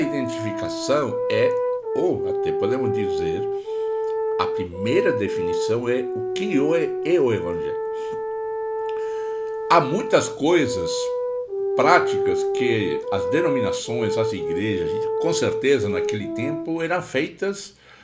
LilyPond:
\new Staff \with { instrumentName = "horn" } { \time 4/4 \tempo 4 = 115 e'2 b'4. a'8 | g'2. a'4~ | a'4 b'4 a'4 fis'4~ | fis'2 a'2~ |
a'1 | b'2 g'2~ | g'8 a'8 b'4. a'4 gis'8 | a'2 gis'4 e'4 | }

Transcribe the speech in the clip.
identificação é, ou até podemos dizer, a primeira definição é o que é o Evangelho. Há muitas coisas práticas que as denominações, as igrejas, com certeza naquele tempo eram feitas